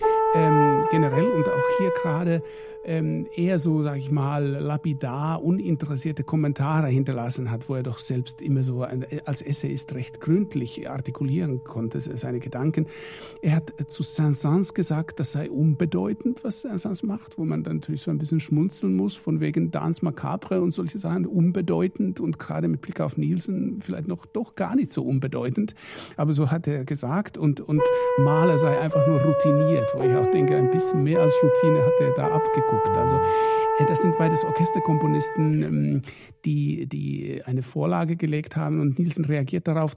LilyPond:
\new Staff \with { instrumentName = "horn" } { \time 4/4 \tempo 4 = 54 a'4 b'4 a'2~ | a'1~ | a'1~ | a'1~ |
a'1~ | a'1~ | a'4 b'4 cis''4 fis'4 | b'4 a'2. | }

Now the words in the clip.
ähm, generell und auch hier gerade ähm, eher so, sag ich mal, lapidar, uninteressierte Kommentare hinterlassen hat, wo er doch selbst immer so ein, als Essayist recht gründlich artikulieren konnte, seine Gedanken. Er hat zu Saint-Saëns gesagt, das sei unbedeutend, was Saint-Saëns macht, wo man dann natürlich so ein bisschen schmunzeln muss, von wegen Dance Macabre und solche Sachen, unbedeutend und gerade mit Blick auf Nielsen vielleicht noch doch gar nicht so unbedeutend. Aber so hat er gesagt und, und Mahler sei einfach nur routiniert, wo ich auch denke, ein bisschen mehr als Routine hat er da abgeguckt geguckt. Also äh, das sind beides Orchesterkomponisten, ähm, die, die eine Vorlage gelegt haben und Nielsen reagiert darauf.